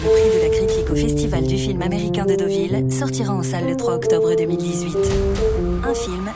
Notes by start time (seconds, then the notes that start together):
0.02 A3
0.87 D3
1.33 C3
1.78 F3
2.23 G3
2.70 C3
3.60 C4
3.79 A#3
4.03 A3
4.47 F3
4.93 G3
5.38 A3
5.56 F3
5.84 A#3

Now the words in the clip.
le prix de la critique au Festival du film américain de Deauville, sortira en salle le 3 octobre 2018. Un film